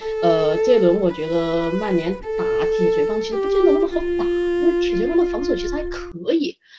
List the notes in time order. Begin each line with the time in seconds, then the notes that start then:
0.01 A4
1.09 B4
2.22 A4
3.32 G4
3.90 F4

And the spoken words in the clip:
呃这轮我觉得曼联打铁锤帮其实不见得那么好打。因为铁拳帮的防守其实还可以，